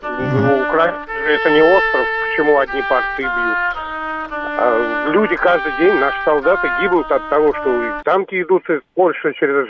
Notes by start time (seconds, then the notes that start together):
0.02 D4
1.07 A4
2.66 G4
3.21 F4
3.74 D#4
4.30 D4
5.37 G4
6.41 F4
6.97 D#4
7.51 D4